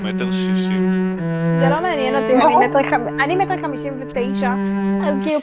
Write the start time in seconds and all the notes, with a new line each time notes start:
0.00 F#3
1.18 E3
1.78 A3
2.38 D3
4.14 G3